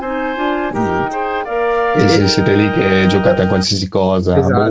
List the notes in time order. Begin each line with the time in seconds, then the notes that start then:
0.00 C4 D#4 C5 G#5
0.35 D4 F4
0.72 D#4 G4 A#4 G5
1.10 G#4 C5
1.44 A#3 A#4 D5 F5
2.20 D#4 D#5 G5
2.93 D#3